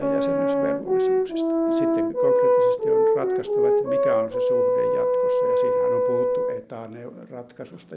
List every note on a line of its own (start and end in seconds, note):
0.00 0.85 C#4
0.86 1.29 F#4
1.29 2.14 E4
2.14 2.78 B4
2.79 3.20 A4
3.20 3.42 F#4
3.45 3.84 G#4
3.84 4.27 C#5
4.31 6.64 B4